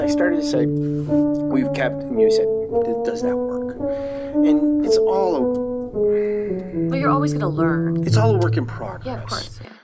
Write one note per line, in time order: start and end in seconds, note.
0.00 0.52 D4
0.52 1.06 D3
1.08 1.61 D4
1.61 2.14 C#4
2.14 2.69 A3
2.71 3.20 A#3
3.20 3.74 B3
3.79 4.32 C#4
4.32 4.84 D4
4.84 5.38 A3
5.38 5.92 B3
5.93 6.47 G#3
6.47 6.72 F#3
6.72 6.99 E3
6.99 7.53 D3
7.57 8.08 E3
8.08 8.62 A2